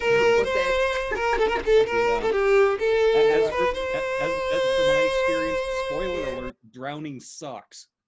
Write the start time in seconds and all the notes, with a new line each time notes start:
0.00 A#4
0.44 C5
1.15 A#4
1.38 A4
1.48 A#4
1.65 A4
1.86 A#4
2.22 A4
2.32 G4
2.79 A4
3.51 B4
3.74 C5